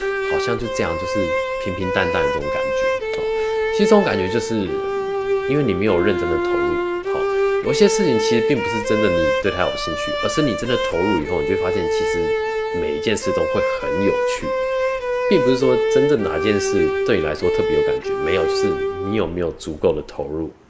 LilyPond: \new Staff \with { instrumentName = "violin" } { \time 4/4 \tempo 4 = 100 g'4 c''2 b'4 | c''4 a'2~ a'8. g'16~ | g'4.~ g'16 f'2 g'16~ | g'8. a'4. ais'8 c''4 d''16~ |
d''4.~ d''16 c''8 ais'8 a'4~ a'16~ | a'2 c''4 b'4 | c''4 b'4 a'4 g'4~ | g'4 a'4 g'2 | }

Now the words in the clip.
好像就这样，就是平平淡淡的这种感觉，哦，其实这种感觉就是因为你没有认真的投入，好，有一些事情其实并不是真的你对他有兴趣，而是你真的投入以后，你就会发现其实。每一件事都会很有趣，并不是说真正哪件事对你来说特别有感觉，没有，就是你有没有足够的投入。